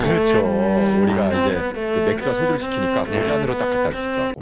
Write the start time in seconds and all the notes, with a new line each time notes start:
0.02 A3
0.44 G3
1.31 C4
1.53 B3
1.75 A3
2.20 B3
2.60 C4
3.06 A3
3.47 B3
3.93 C4